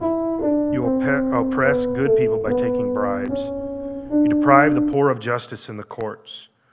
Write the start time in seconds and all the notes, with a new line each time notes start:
0.00 E4
0.41 D4
0.83 C4
1.63 B3
2.04 A3
2.46 B3
3.28 C#4
4.10 D4